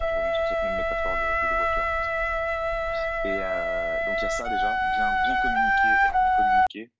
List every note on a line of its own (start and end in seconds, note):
0.00 4.43 E5
4.43 5.55 F#5
5.55 6.11 G5
6.12 6.67 F#5